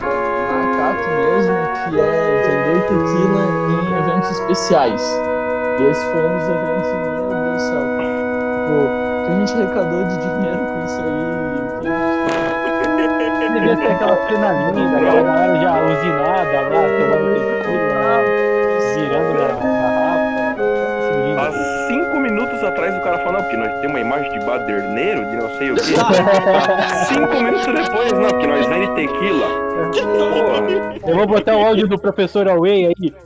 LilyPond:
<<
  \new Staff \with { instrumentName = "trumpet" } { \time 4/4 \tempo 4 = 62 cis''2 dis''4 cis''4~ | cis''4 b'2~ b'8 fis''8~ | fis''1~ | fis''16 gis''2 a''4 gis''8 fis''16~ |
fis''16 e''8 dis''8 e''8 dis''2~ dis''16~ | dis''16 gis''4 fis''4 f''4.~ f''16~ | f''2. ais''8 gis''8 | fis''4 dis''4 cis''4 b'4 | }
  \new Staff \with { instrumentName = "horn" } { \time 4/4 gis'4 ais'4 b'2 | ais'4 b'2.~ | b'1~ | b'2~ b'16 cis''4 dis''8.~ |
dis''16 cis''2 c''4. cis''16~ | cis''16 dis''4 c''4 cis''4.~ cis''16~ | cis''1~ | cis''4 b'4 gis'2 | }
  \new Staff \with { instrumentName = "trombone" } { \time 4/4 f'4. fis'8 gis'2 | fis'8 e'8 dis'2.~ | dis'1~ | dis'16 e'2. dis'8.~ |
dis'16 gis'4 ais'4 gis'4.~ gis'16~ | gis'16 dis'4 gis'2~ gis'8.~ | gis'2. fis'4~ | fis'2 e'4 dis'4 | }
  \new Staff \with { instrumentName = "tuba" } { \time 4/4 cis'8 c'8 ais4 gis8 fis8 e4 | fis4 b2.~ | b1~ | b16 e'4 dis'4 cis'4 c'8.~ |
c'16 cis'4 g4 gis4. ais16~ | ais16 c'4 gis4 cis'4.~ cis'16~ | cis'2. fis4 | ais4 b4 cis'4 gis4 | }
>>